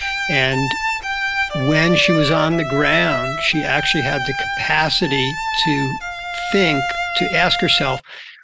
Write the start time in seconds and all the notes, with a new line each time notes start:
0.00 G5
0.51 A5
1.02 G5
1.50 D5
2.50 E5
3.51 G5
5.00 A5
6.00 F5